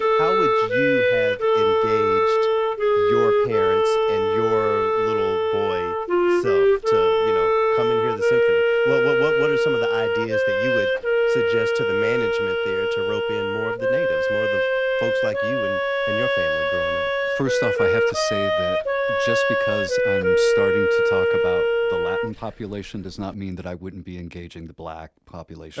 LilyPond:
\new Staff \with { instrumentName = "clarinet" } { \time 4/4 \tempo 4 = 86 a'4 b'4 a'2 | gis'4 a'2.~ | a'8. f'8 g'8 a'2 ais'16~ | ais'2~ ais'8. c''4 ais'16~ |
ais'2.~ ais'8. c''16~ | c''2 cis''2~ | cis''4 b'8 ais'8 dis''4 cis''4~ | cis''8 b'8 ais'2. | }